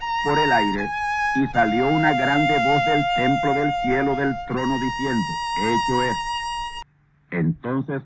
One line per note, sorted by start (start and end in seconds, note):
0.00 0.76 A#5
0.78 1.53 G#5
1.53 4.56 F5
4.56 6.83 A#5